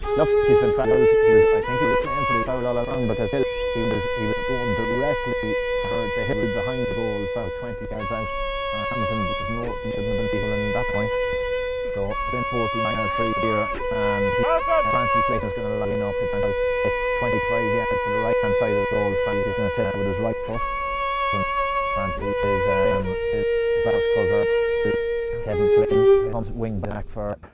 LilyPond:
\new Staff \with { instrumentName = "viola" } { \time 4/4 \tempo 4 = 73 gis'4 a'4 b'8 cis''8 b'4~ | b'1~ | b'4.~ b'16 cis''2 b'16~ | b'2~ b'8. cis''4~ cis''16~ |
cis''8. b'4 cis''4 b'4~ b'16~ | b'1~ | b'4 cis''2 b'4 | ais'2. gis'8 g'8 | }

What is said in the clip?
Looks like he's been fouled. He was, I think he was playing for the foul all around because he was he was going directly for the hill behind the goal, so 20 yards out. And Hamilton, there's no, shouldn't have been people at that point. So it's been 14 yard free here, and he, Francie Flayton is going to line up. It's about 25 yards to the right hand side of the goal Francie's going to take it with his right foot. And Francie is um, his, his first cousin. Kevin Flynn plays wing back for